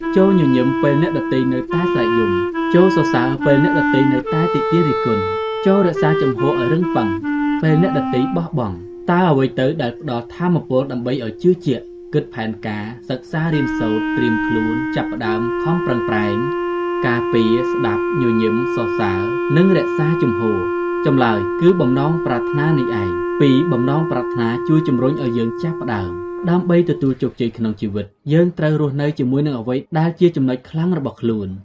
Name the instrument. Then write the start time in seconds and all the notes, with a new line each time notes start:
clarinet
0.00 E4
1.68 F4
2.52 E4
3.37 D4
4.23 A4
5.93 G4
6.35 F4
6.78 E4
7.19 D4
7.64 C4
8.43 F4
13.49 D#4
15.22 F4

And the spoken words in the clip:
ចូលញញឹមពេលអ្នកដតីនៅតែស្រែកយំចូលសរសើរពេលអ្នកដតីនៅតែតិទារិគុណចូលរក្សាចំហឲ្យរឹងប៉ឹងពេលអ្នកដតីបោះបង់តើអ្វីទៅដែលផ្ដល់ធម៌ពលដើម្បីឲ្យជឿជាក់ គិតផែនការសិក្សារៀនសូត្រត្រៀមខ្លួនចាប់ផ្ដើមខំប្រឹងប្រែងការពារស្ដាប់ញញឹមសរសើរនិងរក្សាជំហរចម្លើយគឺបំណងប្រាថ្នានេះឯងពីរបំណងប្រាថ្នាជួយជំរុញឲ្យយើងចាប់ផ្ដើមដើម្បីទទួលជោគជ័យក្នុងជីវិតយើងត្រូវរស់នៅជាមួយនឹងអ្វីដែលជាចំណុចខ្លាំងរបស់ខ្លួន